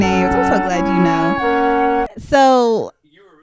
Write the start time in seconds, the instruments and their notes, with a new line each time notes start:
0.00 bassoon F#3, clarinet C#4, oboe A4, flute F#5
0.69 bassoon C#4, clarinet E4, oboe C#5, flute G#5
1.37 bassoon A#3, clarinet C#4, flute F#5